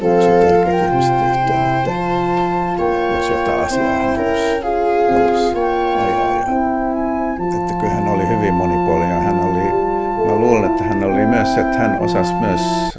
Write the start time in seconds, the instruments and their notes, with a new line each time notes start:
0.00 tuba F3, horn C4, viola A4, flute F5
0.46 horn F4
0.67 viola A#4, flute G5
0.90 tuba C3, viola C5
1.41 horn E4
1.83 tuba F3, horn F4, flute A5
2.77 tuba A#3, viola C#5, flute G5
3.68 tuba C4, horn E4, viola C5
4.17 tuba C#4, viola A#4
4.62 horn F4, viola G#4, flute F5
5.07 tuba C4
5.53 tuba A#3, viola C#5, flute G5
6.44 tuba C4, horn E4, viola C5
6.93 flute G#5
7.37 tuba F3, horn F4, flute A5
9.68 tuba G3
10.17 tuba A3
10.63 tuba E4
11.07 tuba C4, horn E4, flute G5
11.97 tuba F3, horn F4, flute A5
12.47 horn E4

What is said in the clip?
kutsui tärkeät ihmiset yhteen, että jos jotain asiaa hän halusi, halusi ajaa ja että kyllä hän oli hyvin monipuolinen ja hän oli, mä luulen, että hän oli myös että hän osasi myös,